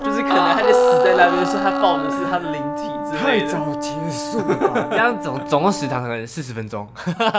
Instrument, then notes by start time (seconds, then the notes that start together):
trombone
0.00 C#4
0.60 B3
1.21 C#4
2.40 D4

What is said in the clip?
就是可能他就死在那边，是他抱的是他的灵体之类的。太早结束了， 这样总总共时长可能四十分钟。